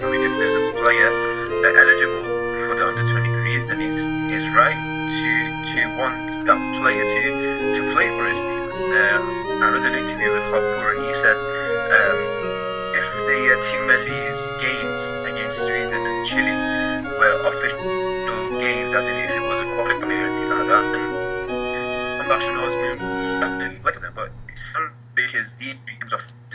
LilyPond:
<<
  \new Staff \with { instrumentName = "oboe" } { \time 4/4 \tempo 4 = 81 c''4 d''4 dis''4 d''4~ | d''4 g''2.~ | g''8. gis''2. ais''16~ | ais''4.~ ais''16 gis''8 fis''8 f''4~ f''16~ |
f''8. dis''2~ dis''16 f''4~ | f''4 fis''8 ais''8 gis''4 f''4 | ais''4 gis''2 fis''4~ | fis''4 gis''2 fis''4 | }
  \new Staff \with { instrumentName = "violin" } { \time 4/4 g'8 a'8 ais'4 c''4 ais'4~ | ais'1~ | ais'8. c''4 gis'4 cis''4~ cis''16~ | cis''8. dis''4 c''4 cis''4~ cis''16~ |
cis''4.~ cis''16 c''4~ c''16 cis''4~ | cis''2 dis''4 cis''4~ | cis''4 dis''4 cis''8 b'8 ais'4~ | ais'4 dis''4 cis''8 b'8 ais'4 | }
  \new Staff \with { instrumentName = "clarinet" } { \time 4/4 dis'4 f'2.~ | f'4 dis'2.~ | dis'4.~ dis'16 cis'8 dis'8 f'4 fis'16~ | fis'16 f'8 dis'4 gis'2 ais'16~ |
ais'4.~ ais'16 gis'2~ gis'16~ | gis'4 fis'8 f'8 dis'4 gis'4 | fis'2 f'4 fis'4~ | fis'2 f'4 cis'4 | }
  \new Staff \with { instrumentName = "tuba" } { \time 4/4 c'4 ais4 a4 ais4 | ais,4 dis2~ dis8. dis'16~ | dis'8. c'8 gis8 cis'8 c'8 ais8 cis'8 fis16~ | fis8. g4 gis4 cis'4 ais16~ |
ais16 gis8 fis4 gis4~ gis16 cis4 | b4 ais4 c'4 cis'4 | fis4 b4 cis'4 dis'4~ | dis'8 cis'8 b4 cis'4 fis4 | }
>>